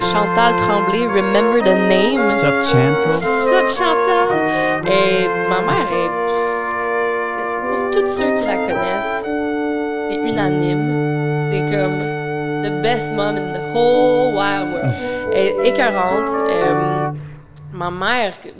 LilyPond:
<<
  \new Staff \with { instrumentName = "trumpet" } { \time 4/4 \tempo 4 = 112 c''2 cis''4 dis''4 | f''4 fis''4 f''8 dis''8 cis''4 | dis''4 c''2 d''4~ | d''2.~ d''16 dis''8 f''16~ |
f''16 g''4 fis''2~ fis''8.~ | fis''1~ | fis''1~ | fis''4 e''4. d''4. | }
  \new Staff \with { instrumentName = "horn" } { \time 4/4 a'2 ais'4 gis'4~ | gis'4 ais'4 c''4 ais'4~ | ais'8 c''8 a'2 ais'4~ | ais'2~ ais'16 g'4. a'16~ |
a'16 ais'8 a'2.~ a'16~ | a'1~ | a'1 | b'2 a'2 | }
  \new Staff \with { instrumentName = "trombone" } { \time 4/4 f'2. dis'4 | cis'2 c'4 f'4 | fis'4 f'2.~ | f'2~ f'8. g'8 dis'8.~ |
dis'16 e'4 d'2~ d'8.~ | d'1~ | d'1~ | d'2 cis'4 fis'4 | }
  \new Staff \with { instrumentName = "tuba" } { \time 4/4 f2 ais4 c'4 | cis'4 ais4 a4 ais4 | dis4 f2 ais4~ | ais2~ ais16 b4 c'8.~ |
c'16 cis'4 d'2 d8.~ | d1~ | d2 d'4. cis'8 | b8 a8 g4 a4 d4 | }
>>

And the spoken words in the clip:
Chantal Tremblay, remember the name? What's up, Chantal? Sup, Chantal? Et ma mère est. pour tous ceux qui la connaissent, c'est unanime. C'est comme the best mom in the whole wild world. Elle est écœurante. Euh, ma mère,